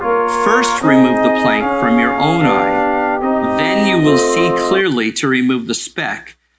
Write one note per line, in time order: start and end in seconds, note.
0.00 0.80 A#3
0.00 0.80 F4
0.00 0.80 A#4
0.00 0.81 C#5
0.80 1.60 C4
0.80 1.60 D#4
0.80 2.40 G#4
0.80 1.60 D#5
1.60 2.40 C#4
1.60 2.42 C#4
1.60 3.20 F5
2.41 3.21 B3
2.41 3.21 D4
2.41 4.00 G4
3.21 4.01 C4
3.21 4.02 D#4
3.21 4.81 D#5
4.00 4.81 A3
4.00 4.81 C4
4.00 4.81 F4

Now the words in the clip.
First remove the plank from your own eye. Then you will see clearly to remove the speck